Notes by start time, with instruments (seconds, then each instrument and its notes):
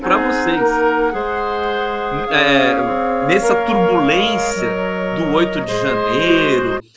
0.00 bassoon C4, clarinet D#4, oboe G#4, flute F#5
0.55 bassoon A#3, oboe A#4
1.11 bassoon G#3, clarinet G#4, oboe C5
2.26 bassoon C#4, oboe C#5, flute F5
2.85 bassoon C4
3.40 bassoon A#3, clarinet A#4
3.98 bassoon G#3
4.54 bassoon F#3, flute D#5
5.67 bassoon G#3, clarinet G#4, oboe C5
6.23 clarinet F#4